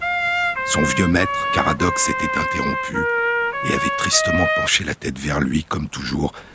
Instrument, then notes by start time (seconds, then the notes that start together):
trumpet
0.00 F5
0.55 C5
1.19 C#5
1.79 C5
2.93 A#4
3.52 C#5
4.11 D#5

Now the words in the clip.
Son vieux maître, Caradox, s'était interrompu et avait tristement penché la tête vers lui, comme toujours.